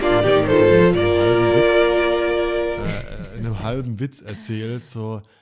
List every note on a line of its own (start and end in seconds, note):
0.00 0.23 A#3
0.00 0.23 D4
0.00 0.22 F4
0.00 0.46 D5
0.22 0.70 D#3
0.22 0.47 D#4
0.22 0.46 G4
0.46 2.85 F4
0.46 0.94 A4
0.46 0.93 C5
0.70 0.94 F3
0.93 2.84 A#3
0.93 2.85 A#4
0.93 2.81 D5